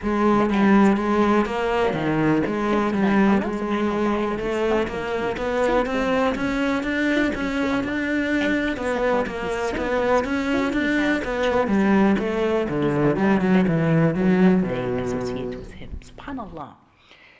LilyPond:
\new Staff \with { instrumentName = "cello" } { \time 4/4 \tempo 4 = 123 gis4 g4 gis4 ais4 | dis4 gis4 g4 gis4~ | gis4 a4 ais4 b4 | c'4 cis'4 d'4 cis'4 |
d'2 b4 ais4 | b4 cis'4 d'4 b4 | g4 a4 d4 g8 fis8 | e4 fis4 b,2 | }